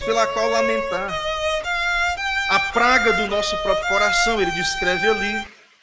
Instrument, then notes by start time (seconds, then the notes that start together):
violin
0.00 C#5
1.08 D#5
1.63 F5
2.16 G5
2.73 F5
3.30 D#5
3.82 F5
4.36 G5